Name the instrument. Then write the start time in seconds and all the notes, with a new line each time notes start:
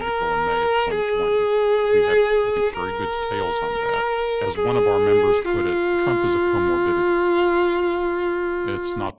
violin
0.00 A#4
0.90 G#4
2.73 A#4
4.55 G#4
5.45 F4